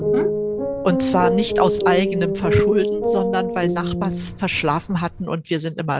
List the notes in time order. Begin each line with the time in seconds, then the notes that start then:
0.00 G#3
0.58 C#4
0.88 C4
1.20 A#3
1.48 G#3
1.79 G3
2.41 G#3
3.01 A#3
3.61 F3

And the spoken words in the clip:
Mhm. Und zwar nicht aus eigenem Verschulden, sondern weil Nachbars verschlafen hatten und wir sind immer,